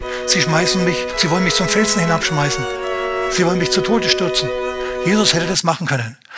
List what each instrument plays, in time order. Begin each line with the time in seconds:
0.00 cello B3, viola F#4, violin B4 D#5
1.11 cello A#3, viola G#4, violin E5
1.65 cello G#3
2.20 cello A#3, viola F#4, violin C#5 F#5
2.82 violin E5
3.31 cello B3, violin B4 D#5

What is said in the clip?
Sie schmeißen mich, Sie wollen mich zum Felsen hinabschmeißen. Sie wollen mich zu Tode stürzen. Jesus hätte das machen können.